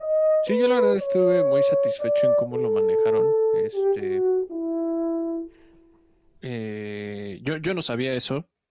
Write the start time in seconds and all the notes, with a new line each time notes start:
0.00 D#5
0.47 B4
0.97 C#5
1.99 D5
2.51 A4
3.72 G4
3.98 F#4
4.50 E4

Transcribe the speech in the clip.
Sí, yo la verdad estuve muy satisfecho en cómo lo manejaron. Este. eh, yo, yo no sabía eso.